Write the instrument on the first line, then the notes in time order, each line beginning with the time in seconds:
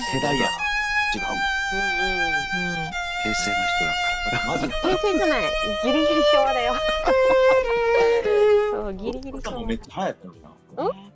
violin
0.00 A#5
0.58 G#5
1.16 G5
2.91 F5
4.70 D#5
5.86 D5
6.46 D#5
7.06 C5
7.63 A#4
8.22 G#4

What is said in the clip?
世代や。違うもん。うんうん。うん。平成の人だから。まず、平成じゃない。ギリギリ昭和だよ。そう、ギリギリ昭和。歌もめっちゃ流行ったのにな。